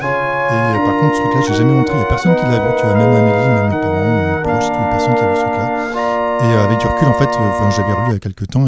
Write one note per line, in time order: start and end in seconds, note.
0.00 0.74 C#3
0.00 1.49 F4
0.00 0.74 C#5
0.00 0.73 G#5
0.73 1.49 D4
0.73 2.23 A#4
0.73 1.46 A#5
1.46 1.85 D#4
1.46 1.86 F#4
1.46 2.95 F#5
1.85 2.22 C#4
1.85 2.24 F4
2.23 2.61 B3
2.23 4.42 D#4
2.23 3.71 B4
2.62 2.97 A#3
2.95 3.69 G#3
2.95 3.69 F5
3.69 4.43 D#3
3.69 5.93 A#4
3.69 4.45 F#5
4.42 8.11 A#3
4.42 5.90 D4
4.42 5.96 F5
5.93 8.11 F4
5.93 8.11 D5
5.93 8.11 A#5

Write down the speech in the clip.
Et euh, par contre, ce truc-là, j'ai jamais montré. Il y a personne qui l'a vu. Tu vois, même Amélie, même mes parents ou mes proches, tout, il y a personne qui a vu ce truc-là. Et euh, avec du recul, en fait, euh, j'avais relu il y a quelques temps,